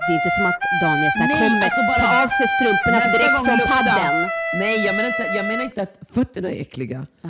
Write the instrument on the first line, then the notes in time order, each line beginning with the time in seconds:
trumpet
0.00 F5
0.60 G5
1.15 G#5
1.70 F5
2.29 G5
2.82 F5
3.43 G5
4.01 F5
4.26 E5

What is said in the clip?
Det är inte som att Daniel så här Nej, kommer alltså bara- ta av sig strumporna direkt från lukta. padden. Nej, jag menar, inte, jag menar inte att fötterna är äckliga.